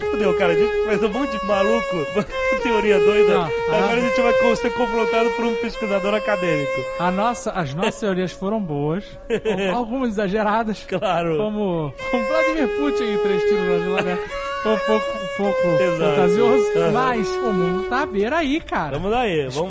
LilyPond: \new Staff \with { instrumentName = "violin" } { \time 4/4 \tempo 4 = 105 gis'2 cis''2 | c''8 ais'8 gis'4 ais'4 c''4 | ais'2 c''2~ | c''4 cis''2.~ |
cis''1~ | cis''4 c''4 gis'2~ | gis'4 cis''2 c''4 | gis'2 fis'2 | }